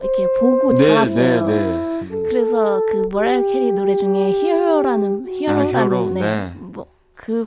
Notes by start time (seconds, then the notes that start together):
0.00 C5
1.01 E4
2.10 A4
3.12 G4
5.24 F#4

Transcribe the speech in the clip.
이렇게 보고 네, 자랐어요. 네, 네. 그래서 그 머라이어 캐리 노래 중에 Hero라는 Hero라는 Hero, 네. 네. 뭐그